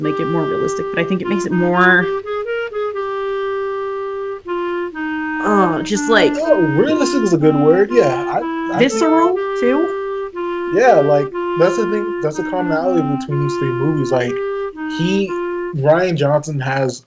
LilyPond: \new Staff \with { instrumentName = "clarinet" } { \time 4/4 \tempo 4 = 122 g'2~ g'8 f'8 dis'8 f'8 | g'8 gis'8 ais'8 gis'8 g'2~ | g'4 f'4 dis'2 | d'4 dis'4 f'4 c'4 |
f'4 e'4 a'4 g'4~ | g'4 f'4 g'4 f'4~ | f'4 dis'8 d'8 c'4 f'4~ | f'4 g'4 dis'4 f'4 | }